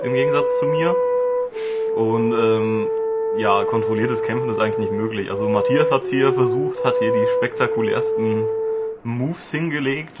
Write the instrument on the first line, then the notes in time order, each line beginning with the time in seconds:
horn
0.00 B4
1.52 A4
5.27 B4
6.00 F#4
6.74 B4
7.50 A4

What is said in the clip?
im Gegensatz zu mir. Und ähm, ja, kontrolliertes Kämpfen ist eigentlich nicht möglich. Also Matthias hat's hier versucht, hat hier die spektakulärsten Moves hingelegt